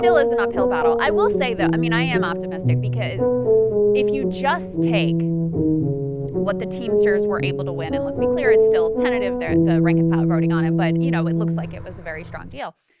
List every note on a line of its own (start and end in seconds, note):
0.00 0.53 A#3
0.56 0.80 B3
0.80 1.06 A#3
1.06 1.31 G#3
1.31 1.58 F#3
1.58 2.10 E3
2.12 2.64 F#3
2.64 3.16 B2
3.18 3.44 B3
3.44 3.70 A3
3.70 4.21 G#3
4.21 4.73 F#3
4.73 5.52 E3
5.55 5.80 D#3
5.80 6.33 C#3
6.33 6.86 F#3
6.86 7.39 G#3
7.39 7.89 C#3
7.89 8.16 C#4
8.17 8.43 B3
8.43 8.95 A3
8.95 9.48 B3
9.48 11.59 E3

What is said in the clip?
still is an uphill battle. I will say though, I mean, I am optimistic because if you just take what the Teamsters were able to win, and let's be clear, it's still tentative. The, the rank and file voting on it, but you know, it looks like it was a very strong deal.